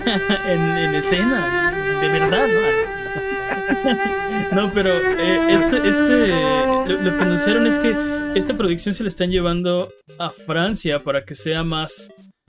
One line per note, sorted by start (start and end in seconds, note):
0.00 1.14 G4
1.15 1.72 F4
1.72 2.29 G4
2.29 2.84 A4
2.84 4.84 G4
4.84 5.13 F#4
5.13 5.70 E4
5.71 6.28 D4
6.30 6.87 C4
6.87 8.58 D4